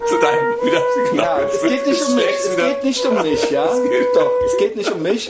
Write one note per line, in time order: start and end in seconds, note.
0.00 0.57 A#4
0.57 1.16 B4
1.17 2.94 C#5
2.95 3.25 B4
3.26 3.52 A#4
3.52 4.70 B4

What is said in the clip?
zu deinem, wieder, genau, Ja, es geht nicht um mich. Es geht nicht um mich, ja? Es geht- Doch, es geht nicht um mich.